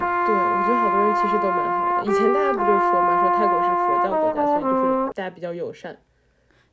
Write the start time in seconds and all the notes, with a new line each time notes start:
0.00 F4
2.06 G4
2.57 F4
4.10 D#4
4.35 D4
4.60 C4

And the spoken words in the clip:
对，我觉得好多人其实都蛮好的。以前大家不就是说嘛，说泰国是佛教国家，所以就是大家比较友善。